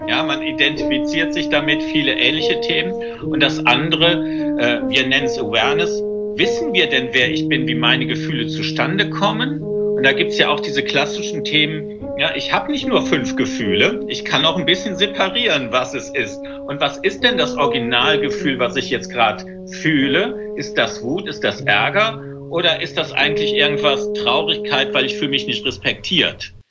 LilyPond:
\new Staff \with { instrumentName = "tuba" } { \time 4/4 \tempo 4 = 75 dis'4 d'4 dis'4 ais4 | dis4 dis'8 d'8 c'8 ais8 gis4 | ais4 dis2. | gis2. cis'4 |
c'4 gis4 cis'2~ | cis'4. b8 ais8 gis8 fis4~ | fis4 gis2 cis4~ | cis4 gis2. | }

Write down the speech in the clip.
Ja, man identifiziert sich damit, viele ähnliche Themen. Und das andere, äh, wir nennen es Awareness, wissen wir denn, wer ich bin, wie meine Gefühle zustande kommen? Und da gibt's ja auch diese klassischen Themen, ja, ich habe nicht nur fünf Gefühle, ich kann auch ein bisschen separieren, was es ist. Und was ist denn das Originalgefühl, was ich jetzt gerade fühle? Ist das Wut, ist das Ärger oder ist das eigentlich irgendwas Traurigkeit, weil ich fühle mich nicht respektiert?